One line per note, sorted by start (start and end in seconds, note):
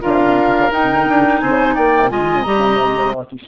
0.00 0.71 D4
0.00 0.70 F4
0.00 1.40 A#4
0.00 0.72 F5
0.71 1.06 D#4
0.71 2.08 D#4
0.71 1.40 G5
1.08 1.41 D4
1.40 1.75 C4
1.40 1.74 C5
1.40 1.74 G#5
1.74 2.10 A#3
1.74 2.09 D5
1.74 2.10 G5
2.08 2.45 G#3
2.08 2.43 F4
2.08 3.14 D#5
2.08 2.42 G#5
2.42 2.80 G3
2.42 3.14 G4
2.42 3.12 A#5
2.80 3.14 G#3